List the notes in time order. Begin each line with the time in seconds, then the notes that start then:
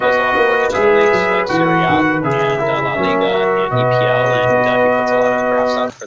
0.00 B3 F#4 B4 D#5
0.35 A#3
0.72 G#3 G#4 E5
1.11 F#3
1.48 E3 F#4 F#5
1.88 D#3
2.23 C#3 G#4 E5
2.58 E4 A#4
2.78 G#4
2.94 F#3 C#4 A#4
3.32 F#4
3.70 B2 B4 D#5
4.48 B3